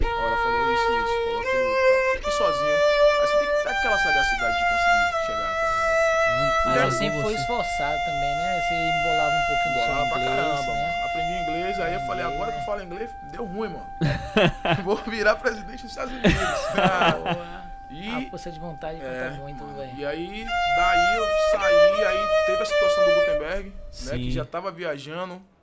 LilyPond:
\new Staff \with { instrumentName = "violin" } { \time 4/4 \tempo 4 = 82 ais'2 c''4 d''4~ | d''4 g''4 f''4 e''4~ | e''2 f''2~ | f''1~ |
f''4. g''2~ g''8~ | g''1~ | g''1 | f''4 dis''8 d''8 dis''4 d''4 | }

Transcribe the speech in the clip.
Ó, ela falou isso e isso, falou aquilo outro e tal. E sozinho. Aí você tem que ter aquela sagacidade de conseguir chegar, tá ligado? Mano, Mas e lá sempre foi esforçado também, né? Você embolava um pouquinho do Embolava seu pra inglês, caramba, né? mano. Aprendi inglês, aí eu falei, Inglês, agora que né? eu falo inglês, deu ruim, mano. Vou virar presidente dos Estados Unidos. Ah, Boa. e A força de vontade É, conta muito, mano. velho. E aí, daí eu saí, aí teve a situação do Gutenberg, né? Sim. Que já tava viajando.